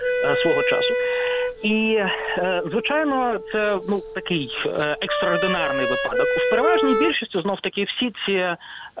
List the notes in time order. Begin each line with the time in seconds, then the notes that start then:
0.00 B4
1.53 A4
5.07 D5
5.58 C#5
6.12 B4
6.61 A4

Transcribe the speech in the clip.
е, свого часу. І звичайно, це ну такий екстраординарний випадок. В переважній більшості знов таки всі ці